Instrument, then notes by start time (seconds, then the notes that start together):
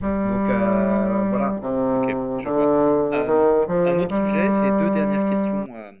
bassoon
0.01 G3
1.61 C3
2.44 D3
3.26 D#3
3.67 F3
4.09 G3